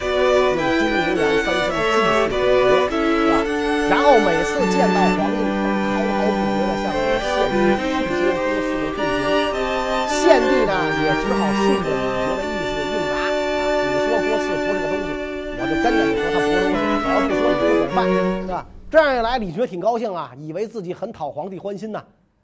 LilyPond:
<<
  \new Staff \with { instrumentName = "violin" } { \time 4/4 \tempo 4 = 104 d''4 g''4 fis''4 e''4 | d''4 e''4 fis''2 | a''4 g''2.~ | g''2.~ g''8 ais''8~ |
ais''8 a''2 g''4 ais''8~ | ais''8 a''2.~ a''8~ | a''2. g''4 | fis''4 e''4 d''4 cis''4 | }
  \new Staff \with { instrumentName = "violin" } { \time 4/4 b'2 a'8 d''8 cis''4 | b'4 a'2.~ | a'4 b'2. | c''8 d''8 b'8 c''2 d''8~ |
d''8 dis''4 d''8 c''8 ais'4.~ | ais'8 dis''4 d''2~ d''8~ | d''2.~ d''8 a'8~ | a'4 b'8 cis''8 fis'8 gis'8 ais'4 | }
  \new Staff \with { instrumentName = "viola" } { \time 4/4 fis'4 e'2 a'8 g'8 | fis'4 e'4 d'2~ | d'1~ | d'8 g'8 f'8 dis'8 f'8 g'4.~ |
g'4. fis'4 g'4.~ | g'4. fis'2~ fis'8~ | fis'2. e'4 | d'4. cis'8 d'8 e'8 fis'4 | }
  \new Staff \with { instrumentName = "cello" } { \time 4/4 b4 e'8 d'8 cis'8 b8 a4 | b4 cis'4 d'2 | fis4 g2. | a8 b8 g8 c'8 d'8 dis'4 d'8~ |
d'8 c'4 d'4 dis4 g8~ | g8 c'4 d'2~ d'8~ | d'2.~ d'8 cis'8 | d'4 gis8 ais8 b4 fis4 | }
>>